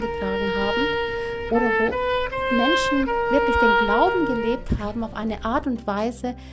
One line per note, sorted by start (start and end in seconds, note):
0.00 1.53 A#4
1.53 1.91 A4
1.91 2.29 B4
2.31 3.06 C5
3.06 4.60 A#4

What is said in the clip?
getragen haben oder wo Menschen wirklich den Glauben gelebt haben auf eine Art und Weise,